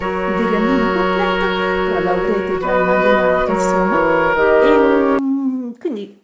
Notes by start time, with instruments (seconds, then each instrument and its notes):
0.00 bassoon F#3, clarinet F#4, oboe A#4, flute C#5
2.60 bassoon B3, oboe B4, flute D#5
3.47 bassoon F#3, oboe A#4, flute C#5
3.90 bassoon E3
4.34 bassoon D#3, clarinet G4, flute D#5
4.80 flute C#5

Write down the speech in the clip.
dire il nome completo, però l'avrete già immaginato, insomma. E ehm, quindi,